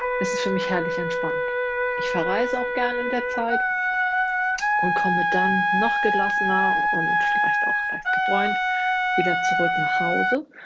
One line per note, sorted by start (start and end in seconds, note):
0.00 3.46 B4
3.48 4.59 F#5
4.59 8.05 G#5
8.05 10.35 F#5